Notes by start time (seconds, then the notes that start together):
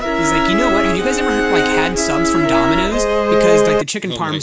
0.00 E4 A#4 E5
0.06 C#4
0.51 G#4
0.97 C4 D#4 F#5
1.93 C#4 E4 E5
2.43 A#4
2.89 G#3 G#4 C5 D#5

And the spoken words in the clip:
He's like, "You know what? Have you guys ever like had subs from Domino's because like the chicken Oh parm